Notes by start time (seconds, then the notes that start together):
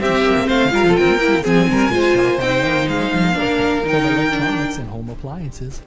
0.00 C4 G4 E5
0.22 A#3
0.46 A3 C5 F5
0.70 G3 F4 A#4
0.83 F3 A4
0.96 C4 A#4 G5
1.19 A#3 E4
1.43 F3 C4 G#4 G#5
1.70 G3 A#4
1.89 G#3 F4 C5
2.16 A#3
2.40 C4 D#4 G5
2.62 A#3
2.88 G#3 F5
3.13 F3
3.33 A#3 D4 A#4
3.83 D#3 D#4 G5
4.30 D4